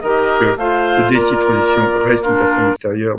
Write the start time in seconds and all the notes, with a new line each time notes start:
0.00 D#3 G4 A#4 D#5
0.56 A3 F4 C5 F5
1.12 A#3 A#4 D5
2.21 D4 F4 A#4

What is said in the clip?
puisque le DSI transition reste une personne extérieure,